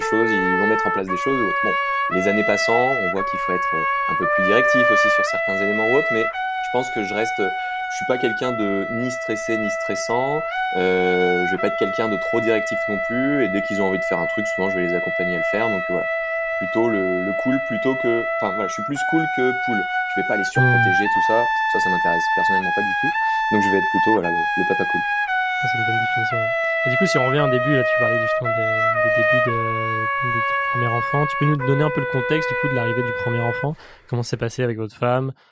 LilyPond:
\new Staff \with { instrumentName = "trumpet" } { \time 4/4 \tempo 4 = 57 a'4 cis''4 e''4 cis''4 | d''4 e''4 fis''2 | e''2 fis''4 e''4~ | e''1~ |
e''2 fis''4. g''8 | a''4. gis''8 a''4 gis''4 | fis''4 e''4 dis''4 e''8 dis''8 | cis''2 b'2 | }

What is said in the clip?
choses, ils vont mettre en place des choses ou autre. Bon, les années passant, on voit qu'il faut être euh, un peu plus directif aussi sur certains éléments ou autres, mais je pense que je reste, je suis pas quelqu'un de ni stressé ni stressant. Euh, je vais pas être quelqu'un de trop directif non plus. Et dès qu'ils ont envie de faire un truc, souvent je vais les accompagner à le faire. Donc voilà, plutôt le, le cool plutôt que, enfin voilà, je suis plus cool que pool. Je vais pas les surprotéger, mmh. tout ça. Ça, ça m'intéresse personnellement pas du tout. Donc je vais être plutôt voilà le papa cool. C'est une bonne définition. Et du coup, si on revient au début, là, tu parlais justement des, débuts de, de, ton premier enfant. Tu peux nous donner un peu le contexte du coup de l'arrivée du premier enfant? Comment s'est passé avec votre femme?